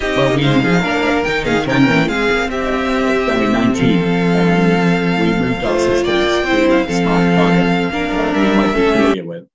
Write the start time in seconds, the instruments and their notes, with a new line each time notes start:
0.00 cello C4, viola D#4, violin G4 D#5
0.25 cello A#3
0.41 cello G#3, violin C5 F5
0.62 cello F3, violin G#4
0.82 cello A#3, viola D4, violin A#4
1.23 cello D#3, viola D#4, violin G5
1.44 violin G#4 F5
1.66 viola C#4, violin A#4 G5
1.87 cello E3
2.07 cello G#3, viola C4, violin G#4 F5
2.31 cello A#3
2.47 cello C4, violin G4 E5
3.37 cello C3
3.73 cello F3, violin A4 F5
5.62 cello A3, viola F4, violin C5
6.02 cello A#3, violin D5 G5
6.42 cello C4, viola E4, violin C5
6.70 violin F5
6.87 cello F3, viola C4, violin A4
7.90 cello A#3, viola D4, violin A#4
8.13 cello A3
8.33 cello G3, violin E5
8.73 cello A3, viola C#4, violin A4
8.96 violin G4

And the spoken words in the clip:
Well, we in January January 19. Um, we moved our systems to Smart Cargo, uh, who you might be familiar with.